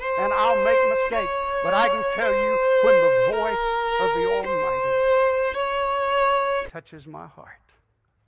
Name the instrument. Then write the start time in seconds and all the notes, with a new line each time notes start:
violin
0.00 C5
1.13 C#5
2.21 C5
3.32 A#4
4.44 C5
5.54 C#5